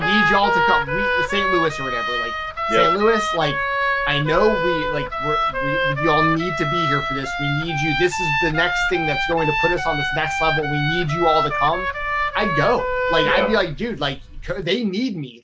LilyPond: \new Staff \with { instrumentName = "oboe" } { \time 4/4 \tempo 4 = 141 gis'4 ais'4 b'4 cis''4 | dis''2 e''4 dis''4 | cis''2 b'2 | e''4 c''4 d''4 e''4~ |
e''4 f''4 g''4 a''4 | f''4 g''4 a''4 fis''4 | g''4 fis''4 e''4 d''8 cis''8 | d''4 cis''4 b'2 | }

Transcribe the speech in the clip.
we need y'all to come. We St. Louis or whatever, like yep. St. Louis, like I know we like we're, we we all need to be here for this. We need you. This is the next thing that's going to put us on this next level. We need you all to come. I'd go. Like yeah. I'd be like, dude, like they need me.